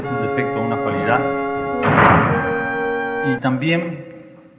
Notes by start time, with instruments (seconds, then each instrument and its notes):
0.00 tuba C#3, trombone C#4, horn G#4, trumpet F5
1.15 tuba C#4
1.71 tuba B3
2.26 tuba A#3, horn A#4, trumpet G5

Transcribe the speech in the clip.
es un defecto o una cualidad. Y también,